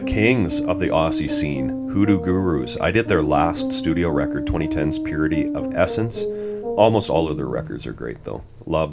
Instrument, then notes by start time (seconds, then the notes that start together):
tuba
0.00 C4
0.48 D4
0.99 D#4
1.28 D4
1.53 C4
2.03 A#3
3.05 D#4
3.30 D4
3.57 C4
4.07 D4
4.59 D#4
5.31 D4
5.57 C4
5.85 A#3
6.14 G#3
6.62 A#3
7.09 D#3